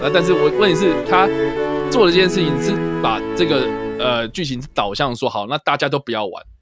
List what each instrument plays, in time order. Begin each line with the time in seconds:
0.00 cello D3, viola F#4, violin A4 C#5
0.51 cello B2, violin G#4 B4
0.80 viola D4
1.03 cello C#3, viola E4, violin A4
1.55 cello D3, viola D4, violin F#4
1.83 viola C#4
2.09 cello E3, viola B3, violin E4 G#4
3.12 cello A2, viola C#4, violin A4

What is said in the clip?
那但是我问题是，他做的这件事情是把这个呃剧情导向说好，那大家都不要玩，